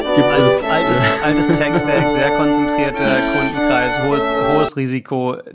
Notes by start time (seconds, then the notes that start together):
0.00 B3 D4 F#4 D5
0.31 G4 B4
0.60 A3 C#4 A4 E5
1.17 D4 F#5
1.79 D3
2.37 D4
2.91 C#4 E4 G5
3.53 D4 F#5
4.09 A3 C#4 E5
4.40 G4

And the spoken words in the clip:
gibt Alt, es. Altes, äh, altes Tech-Stack, sehr konzentrierter Kundenkreis, hohes, hohes Risiko,